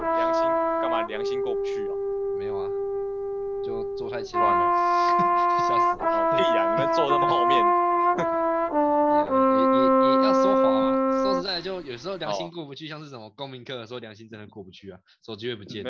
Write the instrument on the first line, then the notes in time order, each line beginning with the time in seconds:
trombone
0.00 E4
1.09 G4
4.33 F4
6.02 E4
7.08 F4
8.17 E4
8.71 D4
9.27 C4